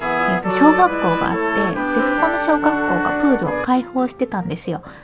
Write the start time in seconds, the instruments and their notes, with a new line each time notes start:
0.00 bassoon E3, clarinet B3, oboe G#4, flute E5
0.42 bassoon F#3, clarinet F#4, oboe A4, flute D5
0.85 bassoon G#3, clarinet E4, oboe B4
1.29 bassoon A3, oboe A4, flute C#5
1.71 bassoon B3, clarinet D4, oboe G4, flute B4
1.97 bassoon C4
2.15 bassoon D4, flute A4
2.59 bassoon D3, oboe F#4
3.04 bassoon D4
3.41 bassoon B3, oboe G#4
3.48 flute D5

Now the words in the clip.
えー、と小学校があってでそこの小学校がプールを開放してたんですよ。